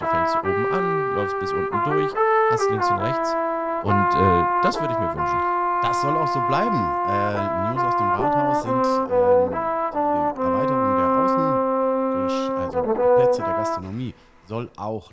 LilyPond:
\new Staff \with { instrumentName = "trombone" } { \time 4/4 \tempo 4 = 139 e'4 g'2. | f'8 g'8 a'4 g'8 f'8 e'4~ | e'4 f'2 e'4 | f'1~ |
f'4 e'4 f'4 d'4 | c'4 b4 e'4 d'4 | c'1~ | c'4. b16 a16 b4 e'4 | }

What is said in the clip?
Du fängst oben an, läufst bis unten durch, hast links und rechts und äh, das würde ich mir wünschen. Das soll auch so bleiben. Äh, News aus dem Rathaus sind ähm, die Erweiterung der Außen- also Plätze der Gastronomie, soll auch